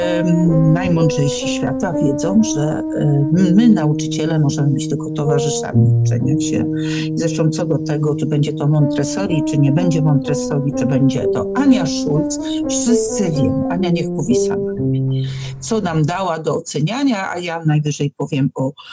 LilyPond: \new Staff \with { instrumentName = "tuba" } { \time 4/4 \tempo 4 = 126 dis'4 c'4 b4 c'4 | d'4 dis'2 dis4~ | dis2. ais4 | ais,4 dis2.~ |
dis2~ dis8 d'4 dis'8~ | dis'8 c'4 b4 c'4 g8~ | g8 c'4 d'8 dis'8 c'8 a8 b8 | c'4 f4 g4 c4 | }